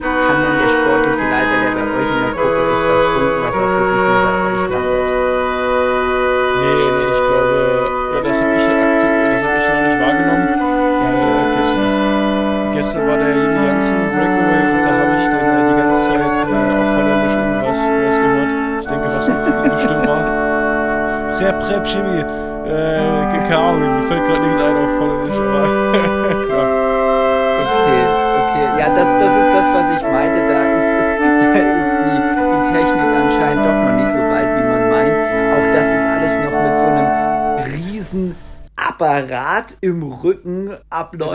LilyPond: <<
  \new Staff \with { instrumentName = "flute" } { \time 4/4 \tempo 4 = 51 b'2 cis''2 | dis''2. e''4 | fis''2 e''2 | fis''2 e''4. d''8~ |
d''1~ | d''2~ d''8 e''4 fis''8~ | fis''8 g''4 e''4 fis''4.~ | fis''8 e''2~ e''8 fis''4 | }
  \new Staff \with { instrumentName = "oboe" } { \time 4/4 fis'4 gis'8 ais'8 b'4 ais'4 | b'2. a'4~ | a'4 b'2 a'4~ | a'4. b'16 cis''16 b'4 a'4 |
fis'2.~ fis'8 g'8~ | g'4. b'4 c''4.~ | c''8 b'4 a'2 b'8~ | b'4 a'2. | }
  \new Staff \with { instrumentName = "clarinet" } { \time 4/4 dis'2 gis'4 fis'4~ | fis'2. e'4 | d'2. cis'4 | d'2. cis'4 |
a2.~ a8 b8 | c'8 d'4 g'2 a'8~ | a'8 d'4 e'4 d'4.~ | d'2 cis'4 a4 | }
  \new Staff \with { instrumentName = "bassoon" } { \time 4/4 b8 ais8 gis4 e4 fis4 | b,2 b4 cis'4 | d'8 cis'8 b8 a8 g4 a8 g8 | fis8 e8 d4 g4 a4 |
d2.~ d8 g8 | a8 b4 g4 c'4 a8~ | a8 b4 cis'4 d'8 cis'8 b8 | a8 g8 a4 a,4 d4 | }
>>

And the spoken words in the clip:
kann dann der sportliche Leiter, der bei euch in der Gruppe ist, was funken, was auch wirklich nur bei euch landet. Nee, nee, ich glaube, oder das habe ich aktu das habe ich noch nicht wahrgenommen. Ja, ich auch noch nicht gestern war der Jimmy Jansen im Breakaway und da habe ich dann äh, die ganze Zeit äh, auf Holländisch irgendwas, irgendwas gehört. Ich denke, was nur für ihn bestimmt war. Rap, Rap, Jimmy. Äh, keine Ahnung, mir fällt gerade nichts ein auf Holländisch, aber ja. Okay, okay. Ja, das, das ist das, was ich meinte. Da ist, da ist die, die Technik anscheinend doch noch nicht so weit, wie man meint. Auch das ist alles noch mit so einem riesen Apparat im Rücken abläuft.